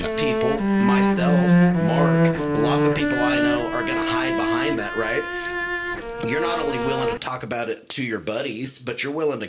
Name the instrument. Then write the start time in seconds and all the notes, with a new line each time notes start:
cello
0.00 A3
0.58 G3
1.17 F3
1.74 E3
2.37 D3
2.98 D4
3.58 E4
4.77 F4
5.98 A#3